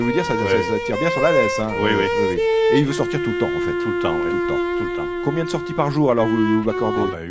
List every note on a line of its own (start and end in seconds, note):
0.00 0.92 A#4
0.92 1.63 C5
1.68 2.36 A#4
2.36 2.83 A4
2.87 6.16 F4
6.16 6.64 E4
6.69 7.14 F#4